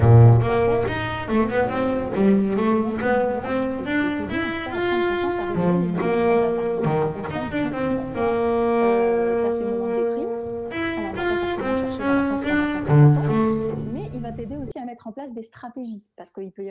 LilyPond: \new Staff \with { instrumentName = "double bass" } { \time 4/4 \tempo 4 = 140 ais,4 ais4 dis'4 a8 b8 | c'4 g4 a4 b4 | c'4 d'4 e'4 f'4~ | f'4 f4 ais2 |
dis4 dis'8 d'8 c'4 ais4~ | ais1~ | ais4 e'4 f'4 c'4 | cis'4 d'4 d4 a4 | }